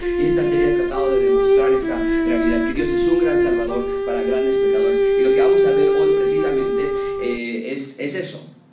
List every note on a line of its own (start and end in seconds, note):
0.00 0.92 F4
0.92 1.82 G4
1.82 2.74 E4
2.76 3.68 F4
3.68 7.37 G4